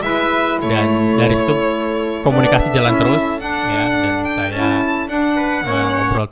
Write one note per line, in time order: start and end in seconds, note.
0.00 0.57 G#3
0.00 2.24 E4
0.00 0.60 B4
0.00 0.58 E5
0.60 2.29 A3
0.60 5.35 A4
0.60 2.29 C#5
2.27 2.84 B3
2.27 2.82 D4
2.27 2.58 D5
2.58 3.40 E5
2.82 3.40 C#4
2.82 3.38 E4
3.38 4.50 D4
3.38 4.51 D4
3.38 4.24 F#5
4.24 4.51 G5
4.51 5.07 C#4
4.51 5.07 E4
4.51 5.07 A5
5.07 5.63 D4
5.07 6.18 F#5
5.35 5.63 B4
5.63 6.18 A#3
5.63 6.18 C#4
5.63 6.18 C#5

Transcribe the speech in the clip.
dan dari situ komunikasi jalan terus ya. Dan saya uh, ngobrol